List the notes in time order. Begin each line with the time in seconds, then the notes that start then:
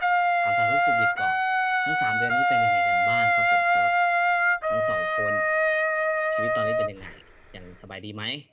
0.00 F5
1.16 F#5
2.29 F5
4.62 D#5